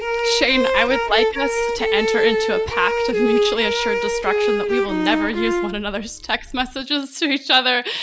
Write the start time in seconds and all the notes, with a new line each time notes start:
0.00 A#4
0.48 C5
0.88 A#4
1.11 A4
1.34 A#4
1.78 A4
2.69 A#4
3.13 G#4
3.57 A#4
4.24 G#4
4.69 G4
4.88 D#4
5.33 F4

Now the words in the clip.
Shane, I would like us to enter into a pact of mutually assured destruction that we will never use one another's text messages to each other